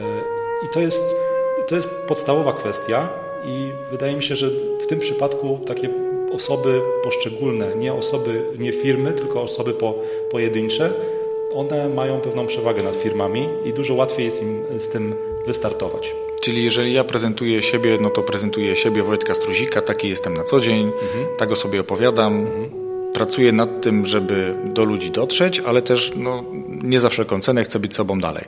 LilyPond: \new Staff \with { instrumentName = "horn" } { \time 4/4 \tempo 4 = 70 ais'4 c''4 cis''2~ | cis''4 gis'4. fis'4 b'8~ | b'8 a'4. gis'4 a'4~ | a'1~ |
a'1~ | a'8 b'4 a'2 b'8~ | b'4. a'4 fis'4.~ | fis'1 | }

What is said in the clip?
I to jest, to jest podstawowa kwestia i wydaje mi się, że w tym przypadku takie osoby poszczególne, nie osoby, nie firmy, tylko osoby po, pojedyncze, one mają pewną przewagę nad firmami i dużo łatwiej jest im z tym wystartować. Czyli jeżeli ja prezentuję siebie, no to prezentuję siebie Wojtka Struzika, taki jestem na co dzień, mhm. tak o sobie opowiadam, mhm pracuję nad tym, żeby do ludzi dotrzeć, ale też no, nie za wszelką cenę chcę być sobą dalej.